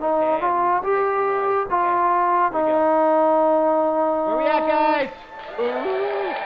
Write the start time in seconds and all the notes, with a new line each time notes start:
0.00 D#4
0.40 F4
0.83 G4
1.69 F4
2.52 D#4